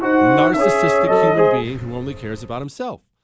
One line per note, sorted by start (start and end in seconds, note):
0.00 0.55 D#4
0.00 0.54 F#4
0.00 0.55 C5
0.00 0.52 F#5
0.52 1.08 C#4
0.52 1.35 C#5
0.52 1.06 E5
0.59 1.08 G#4
1.06 1.35 F#3
1.06 1.35 A4
1.06 1.60 D#5
1.35 1.62 G#3
1.35 1.64 G#4
1.35 1.62 C5